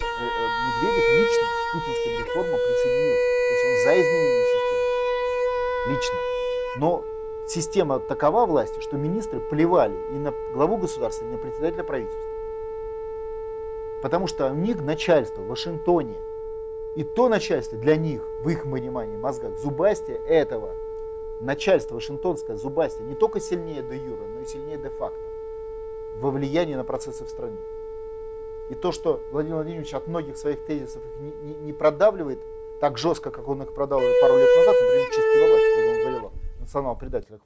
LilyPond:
\new Staff \with { instrumentName = "violin" } { \time 4/4 \tempo 4 = 53 ais'2 b'2~ | b'2 a'2~ | a'1~ | a'1~ |
a'1~ | a'1~ | a'1~ | a'2 b'4 a'4 | }